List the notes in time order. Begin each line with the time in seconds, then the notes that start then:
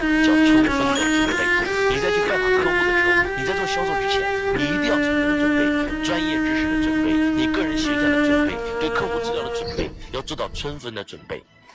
0.00 D#4
0.67 C#4
0.97 D#4
1.31 F4
1.65 G4
1.94 G#4
2.29 F#4
2.62 F4
3.24 G4
4.57 D4
5.88 D#4
7.84 D4
8.47 A#3